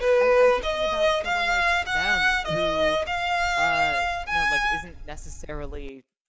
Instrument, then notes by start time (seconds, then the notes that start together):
violin
0.00 B4
0.63 D#5
1.24 F5
1.86 F#5
2.44 D#5
3.06 F5
4.26 G#5